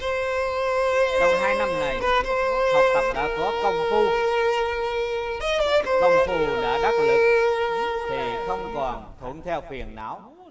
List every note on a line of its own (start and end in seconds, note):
0.00 2.01 C5
2.01 2.23 B4
2.23 3.14 C5
3.14 5.40 A#4
5.40 5.60 D#5
5.60 5.82 D5
5.85 6.27 C5
6.27 8.98 A#4